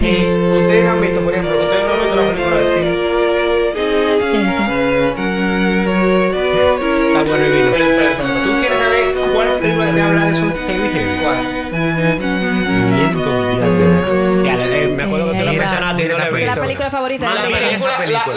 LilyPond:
<<
  \new Staff \with { instrumentName = "violin" } { \time 4/4 \tempo 4 = 128 c''2. d''4 | dis''4 f''8 dis''8 d''2 | dis''4 f''2 fis''4~ | fis''8 cis''4 d''4 cis''4 fis''8~ |
fis''8 gis''4 fis''4 e''4 dis''8~ | dis''8 gis''2 fis''4.~ | fis''4 gis''4 fis''4. e''8 | dis''4 cis''2 dis''4 | }
  \new Staff \with { instrumentName = "violin" } { \time 4/4 a'2. ais'4~ | ais'4 c''4 ais'2 | gis'4. ais'8 b'4 ais'4~ | ais'4. b'4 ais'4 b'8~ |
b'4. cis''2 b'8~ | b'1~ | b'2. ais'4 | fis'4 gis'4 fis'2 | }
  \new Staff \with { instrumentName = "viola" } { \time 4/4 f'1 | g'4 f'2. | dis'4 cis'2.~ | cis'8 fis'2 e'4 fis'8~ |
fis'8 e'4 cis'4 fis'4.~ | fis'8 e'2 dis'4.~ | dis'4 e'8 dis'8 cis'8 b8 cis'4 | b2 ais4 fis4 | }
  \new Staff \with { instrumentName = "cello" } { \time 4/4 f2. ais4 | a8 g8 a4 ais2 | c'4 cis'4 cis4 fis4~ | fis4. b4 cis'4 dis'8~ |
dis'8 e'4 ais2 b8~ | b8 e2 b4.~ | b4 e4 fis2 | b4 f4 fis4 b,4 | }
>>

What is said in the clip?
Que ustedes no han visto, por ejemplo, ustedes no han visto la película de Sin. ¿Qué es eso? Está bueno el vino. ¿Tú quieres saber cuál película te habla de esos heavy heavy? ¿Cuál? 500 días de verano. Ya, eh, me acuerdo que tú Eh, lo va. mencionaste y no es la película favorita de La película, la, película.